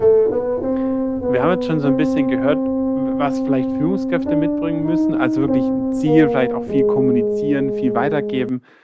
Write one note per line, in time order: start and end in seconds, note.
0.00 0.30 A3
0.31 0.61 B3
0.62 1.21 C4
1.21 1.82 B3
1.82 4.24 C4
4.25 4.84 D4
4.84 5.45 D#4
5.47 6.06 C4
6.06 6.66 A#3
6.67 8.49 G#3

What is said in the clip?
Wir haben jetzt schon so ein bisschen gehört, was vielleicht Führungskräfte mitbringen müssen. Also wirklich ein Ziel, vielleicht auch viel kommunizieren, viel weitergeben.